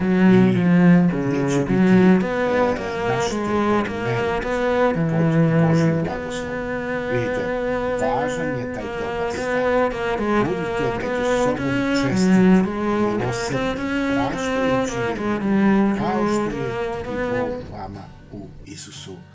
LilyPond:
\new Staff \with { instrumentName = "cello" } { \time 4/4 \tempo 4 = 109 fis4 f4 cis4 fis4 | b4 ais4 gis4 ais4 | b4 e2 b4~ | b1 |
ais4 b4 ais8 gis8 ais4 | b4 cis'4 fis4 gis4 | ais8 c'8 cis'4 c'4 ais8 gis8 | g4 gis4 ais4 b4 | }